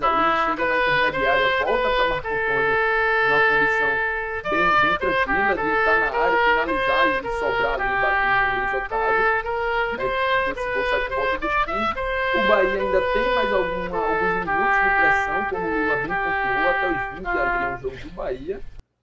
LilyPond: \new Staff \with { instrumentName = "oboe" } { \time 4/4 \tempo 4 = 108 e'4 b'4 c''4 b'4 | a'1 | d''4 c''8 g'8 a'4 ais'4 | c''4 ais'4 g'2 |
a'4 ais'4 c''4 b'4 | c''8 d''8 e''8 c''4. b'4~ | b'4 a'4 g'2 | a'4 g'2 f'4 | }